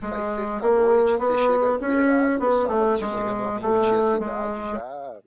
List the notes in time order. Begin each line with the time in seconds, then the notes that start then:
0.01 G#3
0.61 A#3
1.18 B3
1.80 C#4
2.39 B3
2.68 A3
3.00 G#3
3.61 A3
4.19 G#3